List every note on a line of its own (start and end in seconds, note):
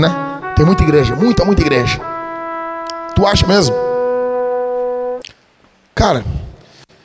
0.01 0.41 C#4
0.41 1.20 F#4
1.20 1.59 G4
1.59 1.99 F#4
2.00 3.60 E4
3.63 5.22 B3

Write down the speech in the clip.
né? Tem muita igreja, muita, muita igreja. Tu acha mesmo? Cara,